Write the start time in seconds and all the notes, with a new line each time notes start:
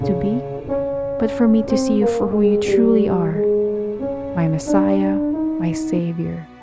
0.00 C#3
0.67 C#4
1.68 C4
2.01 A#3
2.31 G#3
2.67 G3
3.33 G#3
3.99 C#4
4.66 D4
5.32 D#4